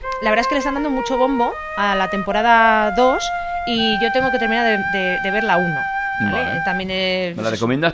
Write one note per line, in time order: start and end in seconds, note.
0.02 0.75 C5
0.75 1.51 A#4
1.51 2.27 D#5
2.28 3.77 F5
3.77 6.81 G5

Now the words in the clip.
La verdad es que le están dando mucho bombo a la temporada 2 y yo tengo que terminar de, de- de ver la 1. ¿vale? Vale. También eh, ¿Me la recomiendas?